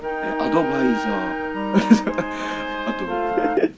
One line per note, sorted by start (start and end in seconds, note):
0.00 1.53 D#3
0.00 3.06 D#4
0.00 2.04 A#4
0.00 1.53 G5
1.53 2.04 G3
1.53 2.04 A#5
2.04 3.05 G#3
2.04 3.56 C5
2.04 3.07 G#5
3.05 3.56 A3
3.05 3.32 F4
3.05 3.57 F5
3.33 3.57 D#4